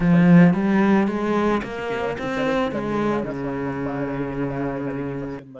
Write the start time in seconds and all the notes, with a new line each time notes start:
0.00 F3
0.53 G3
1.07 G#3
1.63 A#3
2.18 C4
2.71 G#3
3.23 C#3